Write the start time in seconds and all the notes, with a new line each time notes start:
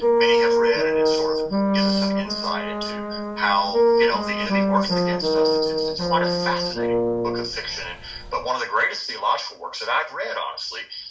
0.00 A#3
0.75 D#3
1.49 G3
2.24 G#3
3.72 A#3
4.13 G#3
4.48 G3
4.89 F3
5.20 D#3
5.98 F3
6.73 A#2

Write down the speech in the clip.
many have read, and it sort of gives us some insight into how you know the enemy works against us. It's it's, it's quite a fascinating book of fiction, and, but one of the greatest theological works that I've read, honestly.